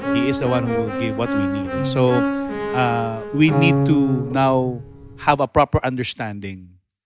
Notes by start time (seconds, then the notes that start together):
0.00 C#4
0.45 C4
0.66 A#3
0.87 C4
1.24 C#4
1.66 C4
2.09 C#4
2.49 G#3
3.49 C#3